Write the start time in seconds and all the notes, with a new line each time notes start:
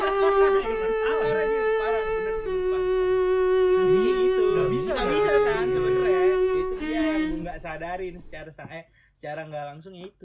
0.00 G4
0.64 A4
2.45 F#4
4.96 G#4
5.54 F#4
6.80 D#4